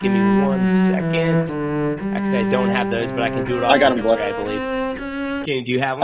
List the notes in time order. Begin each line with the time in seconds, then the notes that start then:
0.01 G3
0.49 F#3
0.99 E3
1.48 D3
2.00 G3
2.97 C3
3.47 C4
3.99 A#3
4.46 C4
4.98 C#4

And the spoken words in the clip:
Give me one second. Actually, I don't have those, but I can do it off I got them, I believe. Can do you have them?